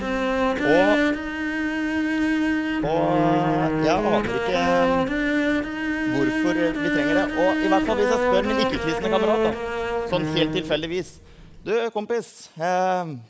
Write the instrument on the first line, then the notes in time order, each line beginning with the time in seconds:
cello
0.00 C4
0.59 D4
1.14 D#4
2.83 D#3
3.96 G#3
4.26 A#3
4.52 C4
5.07 D4
5.63 D#4
6.75 D4
7.29 D#4
7.88 B3
8.44 C4
8.74 A#3
9.01 A3
9.53 A#3
10.12 D#3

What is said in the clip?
Og, og jeg aner ikke eh, hvorfor vi trenger det. Og i hvert fall hvis jeg spør min ikke-kristne kamerat, da, sånn helt tilfeldigvis Du, kompis, eh,